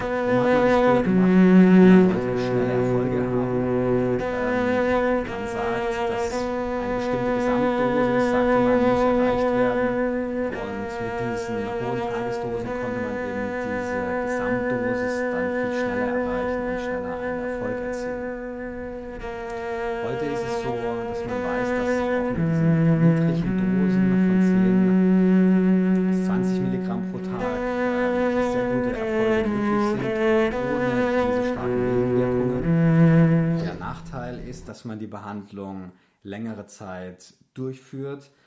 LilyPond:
\new Staff \with { instrumentName = "cello" } { \time 4/4 \tempo 4 = 57 b4 fis4 b,2 | b4 ais4 b2~ | b2 ais2 | b1~ |
b2~ b16 ais4.~ ais16~ | ais16 b4 e4 fis4.~ fis16~ | fis2 b4. a8 | gis8 a8 b4 b,4 e4 | }